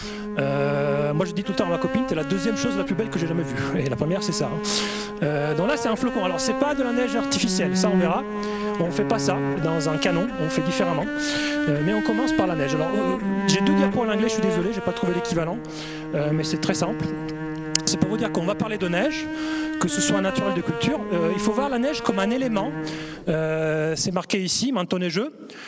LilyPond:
\new Staff \with { instrumentName = "cello" } { \time 4/4 \tempo 4 = 83 gis2 c'4 cis'4 | cis4~ cis16 gis2 ais8.~ | ais16 c'4 cis'4 fis4 gis8.~ | gis16 cis4 cis'4 c'4 d'8.~ |
d'16 dis'4 c'4 g4 a8.~ | a16 ais4 dis2~ dis8.~ | dis2 dis'4. d'8 | c'8 ais8 gis4 ais4 dis4 | }